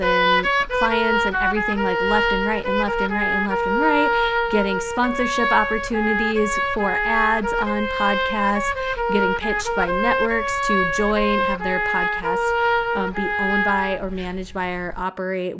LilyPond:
\new Staff \with { instrumentName = "oboe" } { \time 4/4 \tempo 4 = 137 b'4 cis''8 b'8 ais'4 fis'8 gis'8 | ais'2 b'8 ais'8 gis'4 | ais'2.~ ais'8 cis''8~ | cis''4. gis'4 cis''4 gis'8~ |
gis'4 ais'8 c''2 cis''8 | c''8 ais'4 gis'8 ais'8 c''4 cis''8~ | cis''4. c''4 gis'4. | ais'2 gis'2 | }